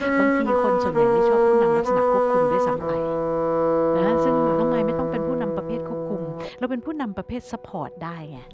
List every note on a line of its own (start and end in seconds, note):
0.00 0.44 C#4
0.45 0.91 B3
0.94 1.84 A#3
1.84 2.76 B3
2.79 6.48 E3